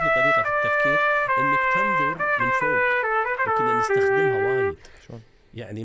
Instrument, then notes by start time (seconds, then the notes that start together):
trumpet
0.00 E5
0.44 D5
1.27 C5
2.19 D5
2.39 C5
2.60 B4
3.03 A4
3.25 B4
3.38 C5
3.47 A4
3.89 G4